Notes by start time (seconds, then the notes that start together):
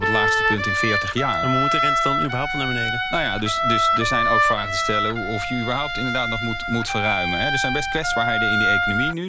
0.00 A4
0.57 D5
1.16 E5
2.28 F#5
3.44 E5
3.99 D5
4.56 E5
5.15 F5
6.87 G5
8.02 F5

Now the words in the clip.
het laagste punt in 40 jaar. En moet de rente dan überhaupt wel naar beneden? Nou ja, dus, dus er zijn ook vragen te stellen of je überhaupt inderdaad nog moet, moet verruimen. Hè. Er zijn best kwetsbaarheden in die economie nu.